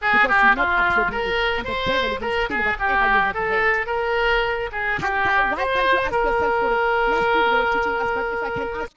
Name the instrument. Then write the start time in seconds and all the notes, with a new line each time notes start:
oboe
0.02 G#4
0.28 G4
0.56 F4
1.11 A#4
1.64 C5
2.21 A#4
2.49 G#4
2.79 G4
3.34 A4
3.86 A#4
4.72 G#4
5.00 G4
5.57 C5
6.11 A#4